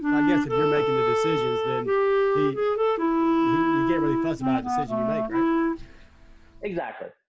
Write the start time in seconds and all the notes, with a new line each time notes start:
0.00 D4
0.47 A4
1.84 G4
2.53 G#4
2.77 A4
2.98 E4
4.37 C4
4.61 B3
4.87 A3
5.29 E4